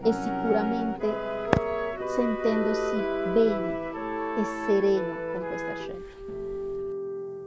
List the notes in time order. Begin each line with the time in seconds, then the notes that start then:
0.00 F#3 C#4 A#4 F#5
0.96 G#3 G#4 B4 E5
1.44 A#3 C#5
1.92 F#4 D#5
1.99 B3 B4
2.47 A3
2.94 G#3 E4 E5
3.42 E3
3.92 A3 A4 C#5
4.90 E3 B4
5.41 G#4